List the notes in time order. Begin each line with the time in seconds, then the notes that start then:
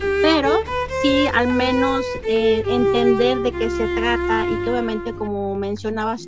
0.00 G4
0.42 A4
0.66 B4
0.88 C5
1.31 B4
2.23 A4
2.64 G4
3.51 F4